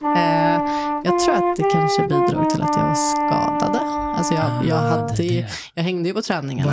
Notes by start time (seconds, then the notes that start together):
0.01 D4
1.03 F4
1.57 G4
2.07 F4
2.32 D#4
2.58 D4
4.66 A#3